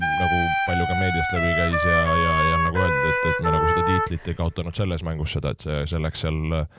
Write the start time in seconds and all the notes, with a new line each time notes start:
0.00 G5
0.68 F#5
1.35 E5
1.71 D5
2.05 C#5
2.75 B4
3.43 A4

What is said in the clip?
nagu palju ka meediast läbi käis ja, ja, ja nagu öeldud, et, et me nagu seda tiitlit ei kaotanud selles mängus seda, et see, see läks seal